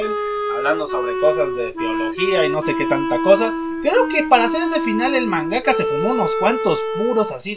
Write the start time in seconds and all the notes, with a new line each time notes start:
0.00 G#4
0.85 F#4
1.74 E4
2.14 F#4
2.58 E4
3.90 D#4
4.32 E4
5.62 A4